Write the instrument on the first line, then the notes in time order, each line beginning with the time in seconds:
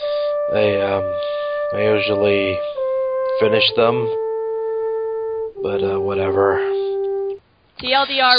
horn
0.00 D5
2.75 C5
3.68 A4
5.55 G4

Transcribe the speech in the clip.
I um I usually finish them. But uh whatever. TLDR,